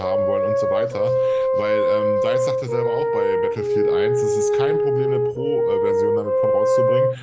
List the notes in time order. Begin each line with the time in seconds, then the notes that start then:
0.00 C#5
0.91 C5
2.67 A#4
3.55 G#4
5.35 A#4
6.24 C5